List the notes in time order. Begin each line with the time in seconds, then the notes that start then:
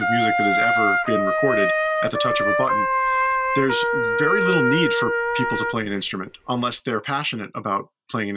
0.00 F5
1.05 D#5
2.13 D5
2.67 C5
3.68 A#4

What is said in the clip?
of music that has ever been recorded at the touch of a button, there's very little need for people to play an instrument unless they're passionate about playing an